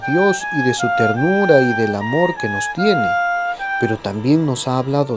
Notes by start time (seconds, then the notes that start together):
0.00 G5
0.39 G#5
0.78 F5
1.15 G5
1.99 A#5
2.36 G#5
2.76 F5
3.57 G5